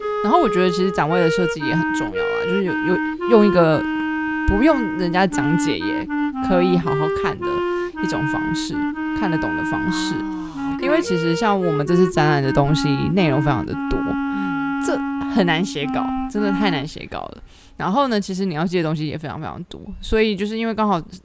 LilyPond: \new Staff \with { instrumentName = "clarinet" } { \time 4/4 \tempo 4 = 114 gis'2 ais'4 dis'4 | ais'4 dis'4 f'4 dis'4~ | dis'2 d'4 dis'8 d'8 | c'4 g'4 f'4 dis'4~ |
dis'8 d'8 dis'2. | cis'8 f'8 ais'4 gis'8 fis'8 f'8 dis'8 | cis'4 dis'4 cis'2~ | cis'2 c'4 cis'4 | }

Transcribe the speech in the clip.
然后我觉得其实展位的设计也很重要啊，就是有有用一个不用人家讲解也可以好好看的一种方式，看得懂的方式。哦因为其实像我们这次展览的东西内容非常的多，嗯这很难写稿，真的太难写稿了。然后呢，其实你要记的东西也非常非常多，所以就是因为刚好